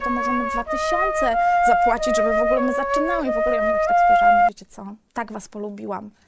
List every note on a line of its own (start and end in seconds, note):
0.00 0.65 C#5
0.66 1.30 D#5
1.31 1.96 F5
1.96 2.57 D#5
2.57 3.21 C#5
3.24 3.86 D#5
3.86 4.49 F5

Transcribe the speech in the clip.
to możemy dwa tysiące zapłacić, żeby w ogóle my zaczynały i w ogóle ja tak, tak spojrzałam i wiecie co, tak was polubiłam,